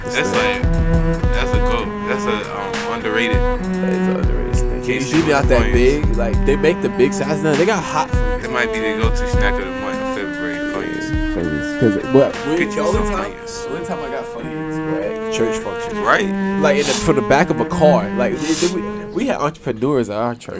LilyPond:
\new Staff \with { instrumentName = "cello" } { \time 4/4 \tempo 4 = 100 b4 e4 b4 gis4 | ais4 b4 fis4 b,4~ | b,2 g2~ | g4 c'8 b8 a4 b4 |
c'4 d'4 dis'4 d'4 | c'8 ais8 gis4 ais2 | dis4 a4 ais8 gis16 ais16 g4 | gis4 dis8 f8 g8 dis8 gis4 | }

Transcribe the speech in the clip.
That's snack. like. That's a goat. That's a um underrated. It's an underrated snack. Can you It's see me out that big? Like they make the big size now. They got hot for you. That might be the go-to snack of the month of February. Funyuns. Funyuns. Because well, when, the only time, Funyuns. the only time I got Funyuns were at church functions. Right. Like in the, from the back of a car. Like they, they, we, we had entrepreneurs at our church.